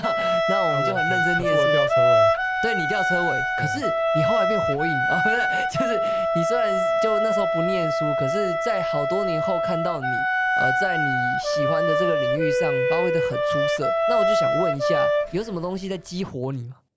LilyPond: \new Staff \with { instrumentName = "clarinet" } { \time 4/4 \tempo 4 = 126 e''2 fis''4 d''4 | e''4 fis''2. | e''2 fis''2 | e''1~ |
e''1~ | e''4 fis''2. | d''2 b'2 | d''4 e''2 d''4 | }